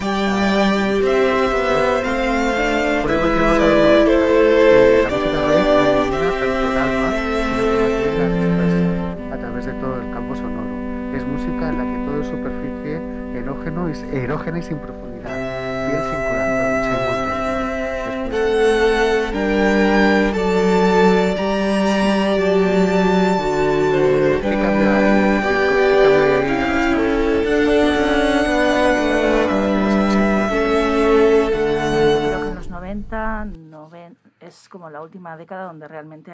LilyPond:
<<
  \new Staff \with { instrumentName = "violin" } { \time 4/4 \tempo 4 = 59 g''4 e''4 f''4 e''8 d''8 | c''4 d''4 e''2 | d''1~ | d''2. e''4~ |
e''2 fis''4 g''4 | a''4 ais''4 a''2 | g''2. fis''4~ | fis''4 e''2 fis''4 | }
  \new Staff \with { instrumentName = "violin" } { \time 4/4 d''4 c''2 b'4 | a'4 g'2 a'4~ | a'4 g'2.~ | g'1~ |
g'2 a'4 ais'4 | d''2.~ d''8 c''8 | b'4 d''4 f''8 a'4. | b'2 a'2 | }
  \new Staff \with { instrumentName = "viola" } { \time 4/4 g'2 c'8 d'8 e'4~ | e'4 d'4 c'2~ | c'4 b2.~ | b2. c'4~ |
c'2. d'4 | a'4 g'2 fis'4 | d'4 g'4 e'4 d'4~ | d'2 cis'4 a4 | }
  \new Staff \with { instrumentName = "cello" } { \time 4/4 g4 c'8 b8 a4 gis4 | a4 b4 c'4 a4 | f4 g2.~ | g2. c4~ |
c4 c'4 a4 g4 | fis4 g4 fis4 d4 | g4 b4 cis'4 d'8 cis'8 | b8 a8 g4 a4 d4 | }
>>